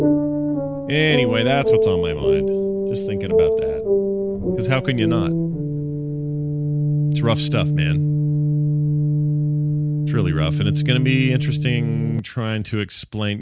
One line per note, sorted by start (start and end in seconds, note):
0.00 0.54 D4
0.54 1.09 C#4
1.11 1.63 B3
1.63 2.18 A3
2.21 3.28 G3
3.28 3.84 A3
3.84 4.39 G3
4.45 4.97 F#3
4.97 5.52 E3
5.52 12.18 D3